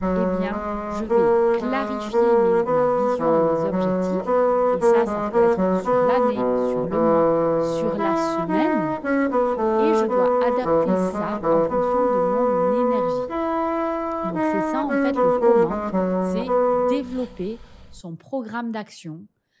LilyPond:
\new Staff \with { instrumentName = "bassoon" } { \time 4/4 \tempo 4 = 113 fis4 gis4 ais4 gis4 | ais4 b4 e4 fis4 | b4 ais8 gis8 ais8 fis8 b4 | b,4 e2 e'4 |
dis'4 cis'8 b8 a4 b4 | e8 fis8 gis8 e8 b2~ | b4 e'2 dis'4 | cis'8 b8 ais8 gis8 fis4 b4 | }